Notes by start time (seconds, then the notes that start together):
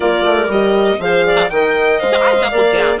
0.00 A#3 F4 A#4 D5
0.24 A3
0.47 G3 G4 D#5
0.99 F3 G#4 C5 F5
1.26 D5
1.49 D#3 A#4 D#5 G5
1.99 G#3 C5 F5
2.50 A#3 A#4 D5
2.74 G#4